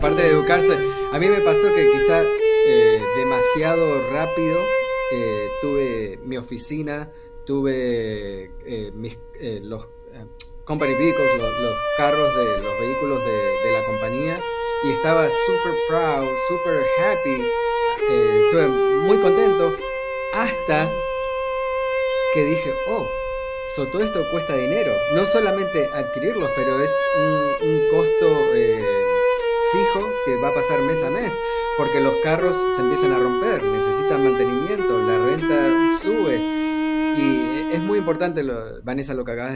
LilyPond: \new Staff \with { instrumentName = "violin" } { \time 4/4 \tempo 4 = 50 g'4 gis'4 a'8 b'8 c''4~ | c''4 ais'2.~ | ais'4 c''8 d''4 c''4. | ais'4. c''4 ais'8 gis'8 g'8~ |
g'8 c''2.~ c''8 | d''2 cis''4 a'4 | b'8 ais'8 b'4 ais'4 fis'4 | g'4 fis'8 e'8 dis'2 | }